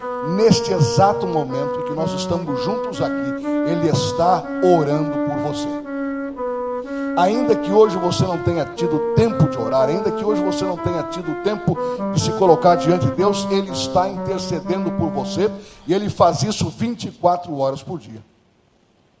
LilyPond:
\new Staff \with { instrumentName = "bassoon" } { \time 4/4 \tempo 4 = 123 b4 ais2 b4 | fis4 b4 cis'4 d'4 | b4 cis'4 d'2 | cis'4 b4 cis'4 d'4 |
e'4 f'4 ais4 c'4 | a4 d'4 e'4 f'4 | b8 g8 a8 b8 c'4 g4 | c4 fis4 g2 | }